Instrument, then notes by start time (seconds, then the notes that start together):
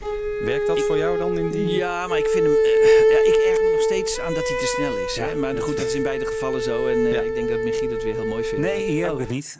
viola
0.02 G#4
2.08 A4
4.14 B4
5.17 A4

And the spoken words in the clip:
Werkt dat Ik- voor jou dan in die... Ja, maar ik vind hem. eh, ja, ik erg me nog steeds aan dat hij te snel is. Ja, hè? Maar goed, dat is in beide gevallen zo. En eh, Ja. ik denk dat Michiel het weer heel mooi vindt. Nee, hier ook Oh. het niet.